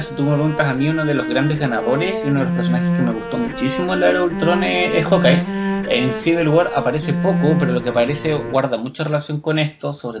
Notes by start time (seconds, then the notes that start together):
0.00 A#3
0.78 D#4
1.58 A3
2.35 F3
3.11 A#3
3.51 C4
3.89 D4
4.31 G3
4.68 A3
5.05 F3
5.44 G3
5.86 A3
6.23 A#3
7.01 F3
7.79 A#2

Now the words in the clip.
Si tú me preguntas a mí, uno de los grandes ganadores y uno de los personajes que me gustó muchísimo en la era de Ultron es, es Hawkeye. En Civil War aparece poco, pero lo que aparece guarda mucha relación con esto, sobre